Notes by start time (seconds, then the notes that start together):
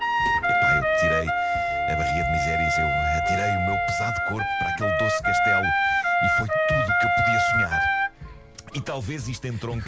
0.00 A#5
0.42 F5
0.81 D#5
1.26 F5
4.37 G5
4.80 D#5
5.23 F5
5.62 G5
6.03 F5
6.48 D#5
6.88 F5
7.70 G5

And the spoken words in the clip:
epá, eu tirei a barriga de misérias, eu atirei o meu pesado corpo para aquele doce castelo e foi tudo o que eu podia sonhar. E talvez isto entronque.